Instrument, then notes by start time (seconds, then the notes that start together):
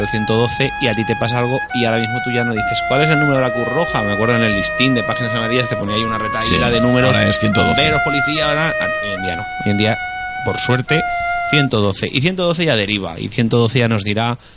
trumpet
0.00 G#5
1.69 F#5
2.55 F5
3.34 D#5
5.86 C#5
6.71 D#5
7.52 F5
8.34 D#5
9.16 F#5
10.87 F5